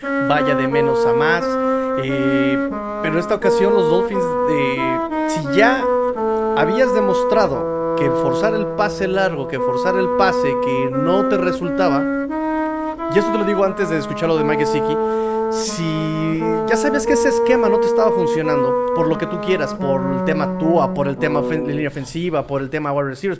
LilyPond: \new Staff \with { instrumentName = "bassoon" } { \time 4/4 \tempo 4 = 88 cis'8 c'8 ais4 c'4 cis'4 | gis4 ais4 b4 e'8 dis'8 | cis'8 b8 a4 b4 e4~ | e2 b2 |
c'4 cis'4 dis'4 e'4 | gis4 a2 gis4 | a4 ais2 b4 | gis4 fis2 b,4 | }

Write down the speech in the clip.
vaya de menos a más. Eh, pero en esta ocasión los Dolphins... Eh, si ya habías demostrado que forzar el pase largo, que forzar el pase que no te resultaba, y esto te lo digo antes de escuchar lo de Mike si ya sabías que ese esquema no te estaba funcionando, por lo que tú quieras, por el tema TUA, por el tema de línea ofensiva, por el tema wide receivers,